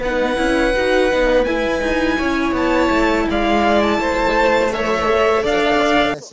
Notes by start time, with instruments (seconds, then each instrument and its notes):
0.00 cello B3, viola D#4, violin B4 F#5
0.36 cello C#4, viola E4
0.75 cello D#4, viola F#4
1.10 cello B3, viola D#4
1.44 viola E4, cello E4, violin G#5
1.81 cello D#4
2.17 cello C#4, violin C#5
2.52 cello B3, violin A5
2.90 cello A3
3.29 cello G#3, violin D5 F5
3.82 violin A5
3.98 cello A3, violin C5
4.72 viola A4, violin C#5 E5
5.43 cello D4, violin D5 F5